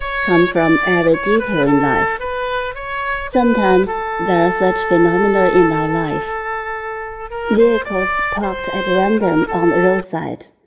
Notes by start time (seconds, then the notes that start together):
0.00 C#5
0.55 D5
1.13 C#5
1.39 B4
1.66 A4
2.19 B4
2.74 C#5
3.32 B4
3.86 A4
7.30 A#4
7.58 C5
7.84 D5
8.42 C5
9.21 A#4
9.47 A4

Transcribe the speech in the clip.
come from every detail in life. Sometimes there are such phenomena in our life. Vehicles parked at random on the roadside